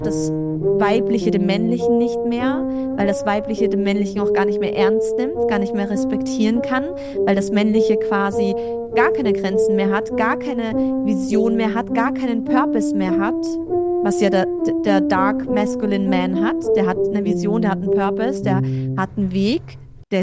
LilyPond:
\new Staff \with { instrumentName = "tuba" } { \time 4/4 \tempo 4 = 101 dis4 g4 f4 ais4 | c'4 cis'4 g4 gis4 | a4 ais4 c'4 cis'4 | g4 a4 ais4 a8 g8 |
a4 b4 c'4 g4 | c'4 d'4 e'4 f'4~ | f'8 e'8 d'8 c'8 b4 c'8 e'8 | a8 g8 f4 g4 c4 | }